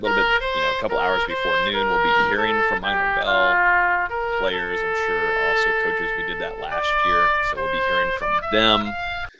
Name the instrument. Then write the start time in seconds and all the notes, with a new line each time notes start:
oboe
0.04 A#4
0.40 C5
0.88 A#4
1.28 C5
1.73 A#4
2.36 A4
2.83 G4
3.25 F4
4.09 A#4
4.51 A4
6.71 D5
7.56 C5
8.20 D5
8.41 E5
8.84 F5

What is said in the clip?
A little bit, you know, a couple hours before noon, we'll be hearing from Mike Norvell players, I'm sure, also coaches. We did that last year. So we'll be hearing from them